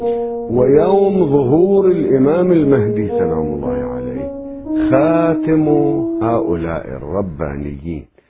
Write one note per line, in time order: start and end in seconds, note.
0.00 0.52 A#3
0.53 1.55 G#3
1.55 2.59 G3
2.60 3.08 G#3
3.08 3.60 A#3
3.63 4.14 B3
4.14 4.65 C#4
4.65 5.65 D#4
5.65 6.68 E4